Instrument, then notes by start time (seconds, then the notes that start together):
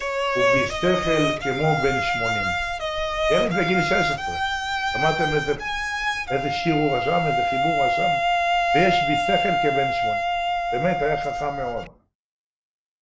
violin
0.00 C#5
0.69 D#5
1.40 F5
2.79 D#5
3.50 F5
4.17 G5
5.59 G#5
6.27 F5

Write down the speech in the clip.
ובשכל כמו בן שמונים. ילד בגיל שש עשרה. שמעתם איזה, איזה שיר הוא רשם, איזה חיבור הוא רשם? ויש בי שכל כבן שמונים. באמת, היה חכם מאוד.